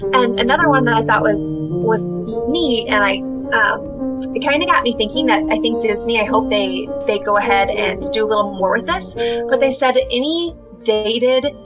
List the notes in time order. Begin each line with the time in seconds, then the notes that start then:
0.00 G3
0.58 D3
1.15 D#3
1.69 F3
2.31 A#3
2.87 C4
3.43 C#4
3.98 C4
4.57 C#4
5.14 D#4
5.70 A#3
6.26 C4
6.86 C#4
7.42 A#3
7.71 G#3
7.85 F#3
8.01 C#4
8.56 F#3
9.15 A#3